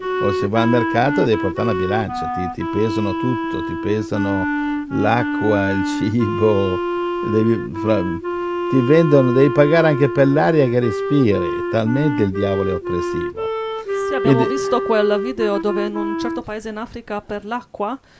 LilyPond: \new Staff \with { instrumentName = "clarinet" } { \time 4/4 \tempo 4 = 117 fis'4 e'4 d'8 e'8 fis'4 | b4 e'2. | d'4. cis'8 d'2 | f'2. e'4 |
f'1~ | f'4 g'4 f'4 d'4 | g'4 f'4 a'4 g'4~ | g'2 f'16 e'16 f'8 e'4 | }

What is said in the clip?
o se va al mercato devi portare una bilancia, ti, ti pesano tutto, ti pesano l'acqua, il cibo, devi, fra- ti vendono, devi pagare anche per l'aria che respiri, talmente il diavolo è oppressivo. Sì, abbiamo Quindi- visto quel video dove in un certo paese in Africa per l'acqua